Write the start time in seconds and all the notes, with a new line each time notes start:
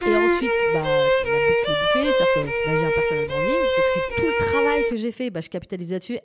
0.01 F4
0.41 A#4
0.83 C5
1.24 A#4
1.64 D5
2.03 C5
2.46 A#4
3.28 C5
4.09 A#4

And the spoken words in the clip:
Et ensuite, bah, la boucle est bouclée, c'est-à-dire que bah, j'ai un personal branding, donc c'est tout le travail que j'ai fait, bah, je capitalise là-dessus.